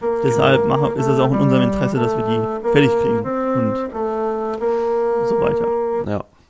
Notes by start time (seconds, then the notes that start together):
0.01 A#3
0.96 A3
1.30 G3
1.94 A3
2.62 A#3
3.23 C4
3.93 A3
4.59 A#3